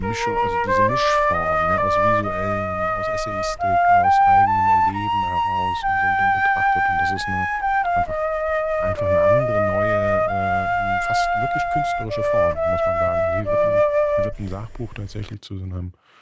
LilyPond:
\new Staff \with { instrumentName = "flute" } { \time 4/4 \tempo 4 = 134 ais'4. c''8 d''4 dis''4 | d''4 dis''2. | f''4 g''4 a''4 ais''4~ | ais''4 g''2. |
gis''4 g''8 f''8 dis''2 | d''4 dis''2 f''4~ | f''2. d''4 | e''2 d''2 | }